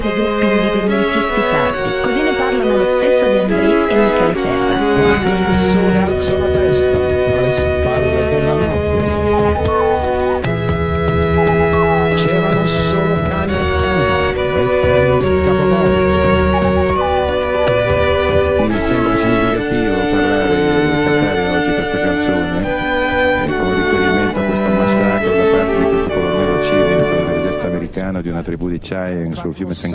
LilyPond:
<<
  \new Staff \with { instrumentName = "violin" } { \time 4/4 \tempo 4 = 69 dis''4 e''4 fis''4 dis''4 | e''4 fis''2 dis''4~ | dis''1 | e''2.~ e''8 fis''8~ |
fis''8 d''4 cis''2 d''8~ | d''4. e''4 fis''4.~ | fis''2 g''4 fis''4 | e''2 d''2 | }
  \new Staff \with { instrumentName = "violin" } { \time 4/4 c''4 cis''2 b'4 | gis'4 fis'8 gis'8 ais'4 b'4~ | b'1~ | b'2.~ b'8 cis''8~ |
cis''8 b'4 ais'2 b'8~ | b'4. a'2~ a'8~ | a'2 b'4 fis'4 | b'4 a'8 g'8 fis'2 | }
  \new Staff \with { instrumentName = "viola" } { \time 4/4 gis'2 fis'2 | e'8 dis'8 cis'4 fis'2~ | fis'2 gis'4 a'8 fis'8 | gis'2.~ gis'8 fis'8~ |
fis'1~ | fis'8 g'4 e'4 d'4.~ | d'1~ | d'4 cis'4 a2 | }
  \new Staff \with { instrumentName = "cello" } { \time 4/4 gis4 cis'8 b8 ais4 b4 | cis'8 b8 ais8 gis8 fis4 b4~ | b4 a4 gis4 b4 | e2.~ e8 ais8~ |
ais8 b4 fis2 b8~ | b4. cis'4 d'4 d8~ | d8 d'4. b4 a4 | g4 a4 d2 | }
>>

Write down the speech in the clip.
dei gruppi indipendentisti sardi. Così ne parlano lo stesso De André e Michele Serra. Quando il sole alzò la testa tra le spalle della notte c'erano solo cani e fumo e tende capovolte. Mi sembra significativo parlare e cantare oggi questa canzone eh, con riferimento a questo massacro da parte di questo colonnello Civington dell'esercito americano di una tribù di Cheyenne sul fiume St.